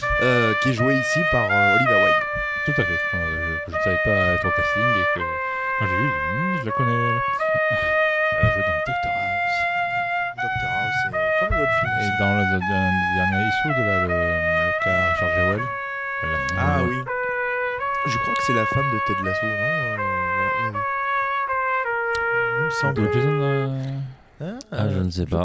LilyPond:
\new Staff \with { instrumentName = "trumpet" } { \time 4/4 \tempo 4 = 81 d''4 dis''4 f''8 dis''8 d''4~ | d''4 dis''4 d''4 c''4~ | c''4 cis''4 dis''2 | f''2 fis''4 dis''8 e''8 |
fis''4 gis''4 fis''8 e''8 dis''4 | e''8 dis''8 cis''2 b'4 | cis''2 dis''4 c''4 | cis''4 c''8 ais'4. gis'4 | }